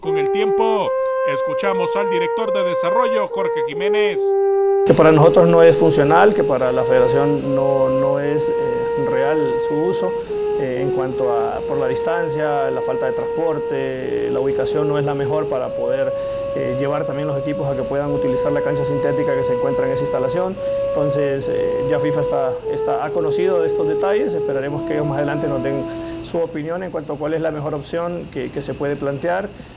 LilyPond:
\new Staff \with { instrumentName = "horn" } { \time 4/4 \tempo 4 = 73 g'4 c''4 ais'4 c''4 | ais'8 gis'8 g'4 gis'2 | ais'4 c''4 ais'2~ | ais'8 gis'8 fis'8 gis'8 ais'2~ |
ais'4 gis'2 cis''4~ | cis''2 b'2~ | b'4 cis''4 b'4. a'8 | gis'2 e'2 | }